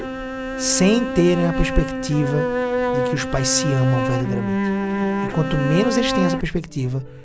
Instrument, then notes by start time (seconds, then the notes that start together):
cello
0.00 C4
2.11 B3
3.17 C4
4.24 G3
5.31 C4